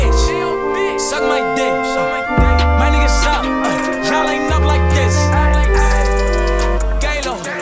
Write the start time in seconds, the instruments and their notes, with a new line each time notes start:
0.00 tuba A#3, saxophone E4, viola G4, trumpet C5
0.57 saxophone D4
1.13 tuba A3, saxophone C4, viola C5, trumpet F5
2.25 tuba B3, saxophone D4, viola D5
3.39 tuba C4, saxophone D#4, trumpet D#5
3.97 saxophone G4, viola C5
4.51 tuba F3, saxophone G#4, trumpet D5
5.11 saxophone D4
5.66 tuba G3, saxophone G4, viola B4
6.23 saxophone F4